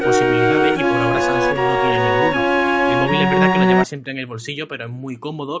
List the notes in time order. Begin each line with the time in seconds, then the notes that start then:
0.00 D#4 F#4 A#4 F#5
0.75 C#4 F4 C#5 G#5
1.20 B3
1.52 A#3 F#4 A#5
1.95 B3
2.30 C#4 F4 G#5
3.07 F#3 F#4 A#5